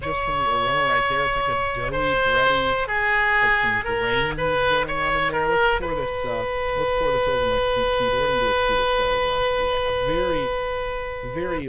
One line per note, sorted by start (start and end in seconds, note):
0.01 1.92 C#5
1.92 2.87 C5
2.87 3.84 G#4
3.84 4.32 A#4
4.37 4.86 B4
4.87 5.32 C#5
5.32 5.81 A#4
5.81 11.61 B4